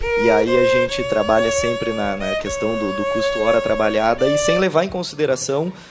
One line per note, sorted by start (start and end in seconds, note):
0.01 0.45 A#4
0.46 0.87 C5
0.87 2.19 C#5
2.19 2.42 D#5
2.44 4.18 C#5
4.18 4.62 D5